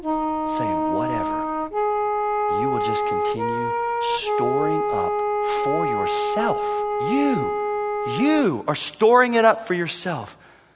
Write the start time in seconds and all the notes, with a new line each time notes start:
0.00 D#4
1.70 G#4
3.35 A#4
4.21 G#4